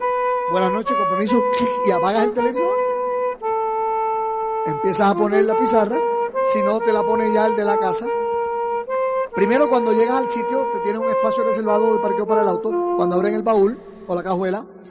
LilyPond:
\new Staff \with { instrumentName = "saxophone" } { \time 4/4 \tempo 4 = 142 b'2 cis''4 b'4~ | b'4 gis'8 ais'8 b'2 | a'1 | f'8 g'8 a'4 ais'4 c''4 |
ais'2 a'4 ais'4~ | ais'4 c''4 ais'2~ | ais'2 c''4. ais'8~ | ais'4 a'4 f'2 | }